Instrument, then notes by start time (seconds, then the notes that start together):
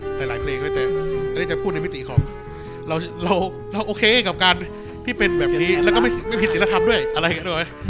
viola
0.00 G4
2.07 G#4
5.17 F4
6.23 A4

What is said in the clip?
หลายๆเพลงด้วยแต่อันนี้จะพูดในมิติของเราเราเราโอเคกับการที่เป็นแบบนี้แล้วก็ไม่ไม่ผิดศีลธรรมด้วยอะไรกันด้วย